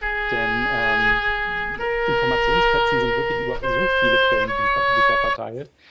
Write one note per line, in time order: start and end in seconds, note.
0.01 1.79 G#4
1.79 3.58 A#4
3.62 4.47 C5
4.47 5.36 C#5